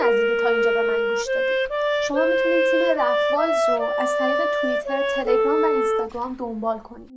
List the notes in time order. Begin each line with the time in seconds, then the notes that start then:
0.00 A#4
1.25 C5
1.69 D5
2.13 C5
2.95 D5
3.36 E5
3.78 D5
4.84 C#5
5.25 A4